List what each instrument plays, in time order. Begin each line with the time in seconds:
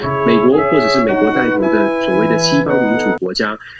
0.00 tuba C#3, trombone E4, horn G#4, trumpet C#5
0.52 tuba C#4, trombone G#4, horn C#5, trumpet E5
1.07 tuba D#4, trombone F#4, trumpet F#5
1.33 horn B4
1.58 tuba E4, trombone E4, trumpet G#5
2.11 tuba E3
2.66 tuba B3, trombone D#4, trumpet F#5
2.92 horn A4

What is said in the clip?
美国或者是美国带头的所谓的西方民主国家。